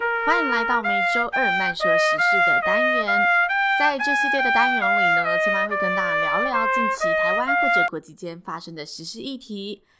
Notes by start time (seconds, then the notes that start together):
0.00 A#4
0.83 F5
1.32 G5
1.79 D#5
2.18 F5
2.62 D#5
3.06 F5
3.49 G5
3.98 G#5
4.38 G5
4.81 F5
5.24 D#5
5.70 D5
6.53 C5
7.00 D#5
7.46 F5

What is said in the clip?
欢迎来到每周二慢说时事的单元。在这系列的单元里呢，千嫚会跟大家聊聊近期台湾或者国际间发生的时事议题。